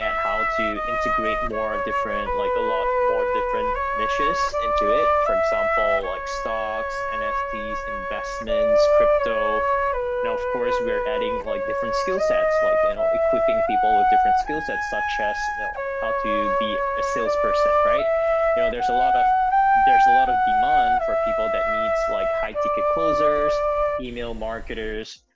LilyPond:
\new Staff \with { instrumentName = "flute" } { \time 4/4 \tempo 4 = 80 e''4 dis''4 cis''4 b'4~ | b'4 cis''4 d''4 e''4 | cis''2.~ cis''16 d''8.~ | d''16 cis''4 b'2 cis''8.~ |
cis''16 dis''4 e''4 fis''4 gis''8.~ | gis''4 cis''2 d''4 | e''4 fis''4 g''4 fis''4 | e''2 d''2 | }